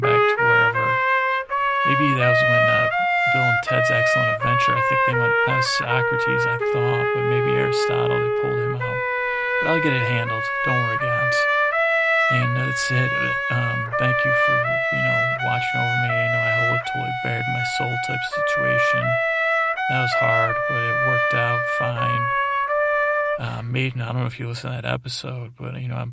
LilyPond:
\new Staff \with { instrumentName = "trumpet" } { \time 4/4 \tempo 4 = 82 gis'8 ais'8 c''4 cis''4 dis''4 | f''4 dis''4 cis''8 c''8 ais'8 c''16 cis''16 | ais'4 gis'2. | b'2 cis''4 d''4 |
e''4 cis''2 d''4 | e''4 fis''4 e''4 fis''4~ | fis''4 d''4 e''4 fis''8 e''8 | d''2 cis''4 d''4 | }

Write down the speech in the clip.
back to wherever maybe that was when uh, Bill and Ted's Excellent Adventure. I think they might that was Socrates, I thought, but maybe Aristotle. They pulled him out, but I'll get it handled. Don't worry, gods. And that's it. Um, thank you for you know watching over me. I know I totally bared my soul type situation. That was hard, but it worked out fine. Uh, Maiden, I don't know if you listen to that episode, but you know I'm